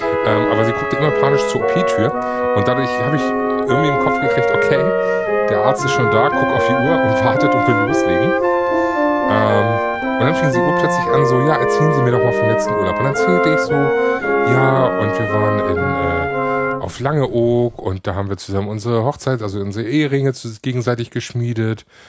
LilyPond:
<<
  \new Staff \with { instrumentName = "trumpet" } { \time 4/4 \tempo 4 = 114 e''1 | dis''2. f''4~ | f''4 dis''2 f''4 | g''2 f''4 g''4 |
a''2 g''2 | a''4 d''2 dis''4 | c''4 f''4 fis''4 f''4 | dis''2 f''2 | }
  \new Staff \with { instrumentName = "horn" } { \time 4/4 b'4 cis''4 b'4 cis''4 | b'2 gis'2 | cis''2 c''4 gis'4 | cis''4 c''4. b'8 c''4~ |
c''4 d''2 c''4~ | c''4 ais'2. | gis'4 c''4 ais'4 f'4 | ais'4 gis'2. | }
  \new Staff \with { instrumentName = "trombone" } { \time 4/4 gis'2. fis'4~ | fis'2. f'4 | ais'2 gis'8 fis'8 f'4~ | f'4 e'4 f'4 g'4 |
f'2. e'4 | f'2. dis'4~ | dis'4 c'4 cis'8 c'8 cis'4~ | cis'4 c'4 cis'4 c'4 | }
  \new Staff \with { instrumentName = "tuba" } { \time 4/4 e'8 dis'8 cis'4 gis4 ais4 | b2 c'4 cis'8 c'8 | ais8 gis8 fis4 gis4 cis4 | c'8 ais8 c'4 d'4 e'4 |
f'8 e'8 d'8 c'8 ais4 c'4 | f4 ais4 gis4 g4 | gis4 a4 ais4 gis4 | fis4 gis4 cis2 | }
>>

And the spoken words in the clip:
Ähm, aber sie guckte immer panisch zur OP-Tür und dadurch habe ich irgendwie im Kopf gekriegt, okay, der Arzt ist schon da, guck auf die Uhr und wartet und will loslegen. Ähm, und dann fing sie urplötzlich an, so, ja, erzählen Sie mir doch mal vom letzten Urlaub. Und dann erzählte ich so, ja, und wir waren in äh, auf Langeoog und da haben wir zusammen unsere Hochzeit, also unsere Eheringe gegenseitig geschmiedet